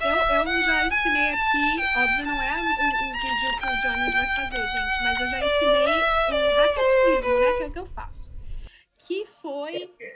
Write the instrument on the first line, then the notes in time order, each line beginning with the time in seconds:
violin
0.00 E5
0.45 F#5
0.90 G#5
1.32 A5
1.77 G5
2.24 A5
3.13 A#5
3.60 G5
4.51 F#5
5.41 D5
5.86 E5
6.31 D5
6.76 C5
7.22 B4